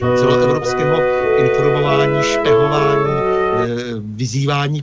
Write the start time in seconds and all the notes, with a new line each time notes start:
0.00 B2 B3 F#4 D#5
0.60 B3 F#4 B4
1.22 A3
1.82 G#3 E4 E5
2.43 A3 A4 C#5
2.75 G#3
3.05 F#3 F#4 D#5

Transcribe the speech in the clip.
celoevropského informování, špehování, vyzývání